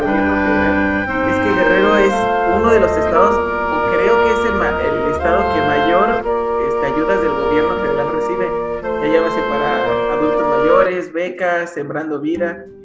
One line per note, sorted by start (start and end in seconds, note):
0.00 1.05 G3
0.00 1.05 D4
0.00 2.07 G5
0.06 1.08 B4
1.05 1.56 C4
1.05 2.09 D#4
1.05 3.13 C5
1.59 2.10 A#3
2.08 3.13 A3
2.08 10.86 F4
2.08 2.59 F5
2.64 3.13 D#5
3.13 5.20 A#3
3.13 5.18 A#4
3.13 4.69 D5
4.69 5.19 D#5
5.18 6.22 A3
5.18 6.22 C5
5.18 6.22 F5
6.22 8.81 A#3
6.22 8.83 A#4
6.22 8.83 D5
8.81 9.83 A3
8.81 10.37 C5
8.81 9.86 C5
9.83 10.86 A#3
9.83 10.86 D5
10.37 10.86 A#4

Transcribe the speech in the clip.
gobierno federal es que Guerrero es uno de los estados, o creo que es el, el estado que mayor este, ayudas del gobierno federal recibe. Llámase para adultos mayores, becas, sembrando vida.